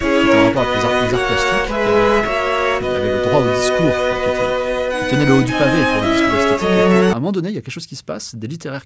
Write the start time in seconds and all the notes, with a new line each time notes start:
0.00 C#4 E4 G#4 C#5
0.26 A#4
0.54 B3 F#4 B4 D#5
1.11 A#3 C#5 F#5
1.66 G#3 G#4 B4 E5
2.25 A#3 F#4 C#5
2.81 B3 B4 D#5
4.89 D#4 F#5
5.47 C4 D#5 G#5
6.02 C#4 E4 E5
6.28 G#4 C#5
6.60 F#3 A4 D#5
6.90 E5
7.02 F#5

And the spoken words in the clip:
qui était en rapport avec les arts, plastiques, qui avaient qui avait le droit au discours, qui, était, qui tenait le haut du pavé pour le discours esthétique. Et à un moment donné, il y a quelque chose qui se passe, des littéraires